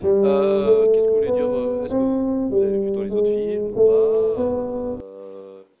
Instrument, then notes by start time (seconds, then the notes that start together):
tuba
0.02 G3
0.64 A3
1.26 B3
1.89 C4
2.50 G3
3.09 G#3
3.75 A3
4.36 B3